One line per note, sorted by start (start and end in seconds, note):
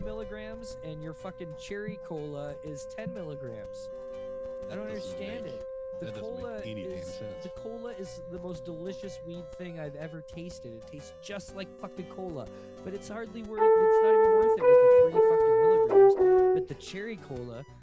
0.00 13.56 C5
13.57 14.60 A4
14.60 15.12 B4
15.14 15.91 A4
15.91 16.17 G4
16.17 16.69 F#4